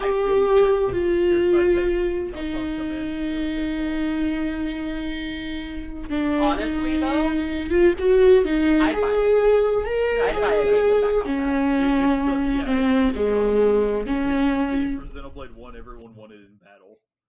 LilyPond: \new Staff \with { instrumentName = "viola" } { \time 4/4 \tempo 4 = 128 g'2 f'2~ | f'4 dis'2.~ | dis'1~ | dis'4 d'4 dis'2~ |
dis'8 f'8 fis'4 dis'4 gis'4~ | gis'4 ais'4 gis'2 | cis'2. c'4 | gis2 cis'2 | }